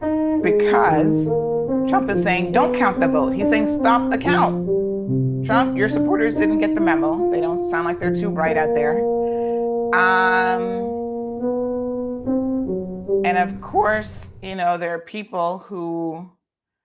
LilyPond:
\new Staff \with { instrumentName = "tuba" } { \time 4/4 \tempo 4 = 142 dis'4 gis4 dis4 ais4 | c'4 f4 b4 c'4 | d'4 c'4 f4 g4 | c4 c'4 d'4 dis'4 |
e'4 f'2 f4 | ais1~ | ais2. b4~ | b4 c'4 fis4 g4 | }